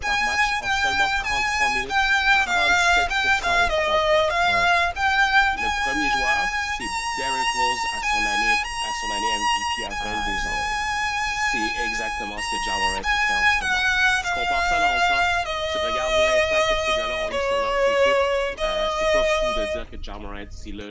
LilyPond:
\new Staff \with { instrumentName = "violin" } { \time 4/4 \tempo 4 = 97 gis''4 g''4 gis''4 g''4 | f''4 g''8 f''8 dis''4 f''4 | g''4 gis''2 ais''4~ | ais''4 gis''4 ais''2 |
gis''1 | ais''4 gis''4 fis''4 f''4~ | f''4 dis''2. | cis''2 dis''2 | }